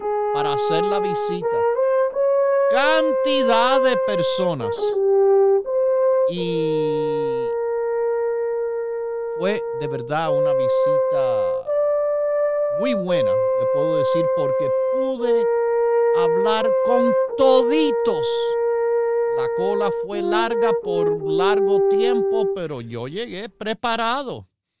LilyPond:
\new Staff \with { instrumentName = "horn" } { \time 4/4 \tempo 4 = 85 gis'2 ais'8 c''8 cis''4 | c''2~ c''8 ais'16 gis'16 g'4 | c''4 ais'2.~ | ais'2~ ais'8 c''4.~ |
c''8 d''2 c''4.~ | c''4. ais'2 c''8~ | c''8 ais'2.~ ais'8~ | ais'8 f'8 ais'8 gis'8 g'2 | }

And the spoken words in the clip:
para hacer la visita. Cantidad de personas. Y fue de verdad una visita muy buena, le puedo decir, porque pude hablar con toditos. La cola fue larga por largo tiempo, pero yo llegué preparado